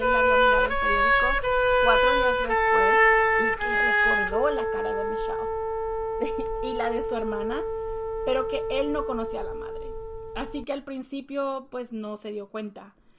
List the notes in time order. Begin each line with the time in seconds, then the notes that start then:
0.00 B4
0.69 C#5
1.42 B4
2.48 A4
3.58 G#4
4.30 A4